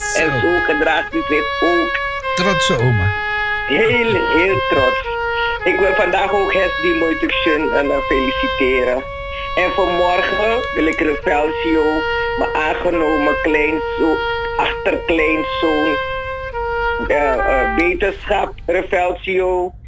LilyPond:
\new Staff \with { instrumentName = "oboe" } { \time 4/4 \tempo 4 = 107 gis'2 cis''2 | c''4 gis'2 ais'4 | c''4 ais'4 gis'4 cis''4~ | cis''4 c''8 ais'8 c''2 |
cis''1 | ais'2. c''4 | ais'2. c''4~ | c''4. ais'4 a'8 g'4 | }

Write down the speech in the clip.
En zo gedraagt hij zich ook. Trotse oma. Heel, heel trots. Ik wil vandaag ook Hesdy Moitukshun uh, feliciteren. En vanmorgen wil ik Revelcio, mijn aangenomen kleinzoon, achterkleinzoon, uh, uh, beterschap, Revelcio,